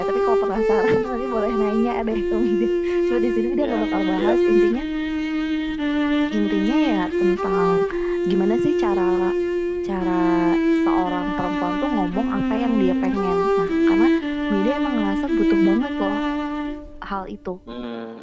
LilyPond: \new Staff \with { instrumentName = "viola" } { \time 4/4 \tempo 4 = 114 g'4 a'4 g'2 | f'2. dis'4 | f'4 dis'2 d'4 | dis'4. f'8 g'4 f'4~ |
f'2. e'4~ | e'4 d'2 c'4~ | c'4 g'4 e'4 d'4~ | d'4 e'4 d'2 | }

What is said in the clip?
ya. Tapi kalau penasaran pasti boleh nanya deh ke Mida. Coba di sini Mida nggak yeah, bakal bahas. Yeah. Intinya intinya ya tentang gimana sih cara cara seorang perempuan tuh ngomong apa yang dia pengen. Nah, karena Mida emang ngerasa butuh banget loh hal itu. Hmm,